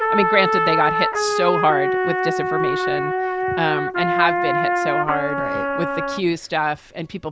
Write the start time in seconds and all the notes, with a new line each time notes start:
0.00 A4
1.14 G#4
1.69 F#4
3.94 F4
5.08 C#4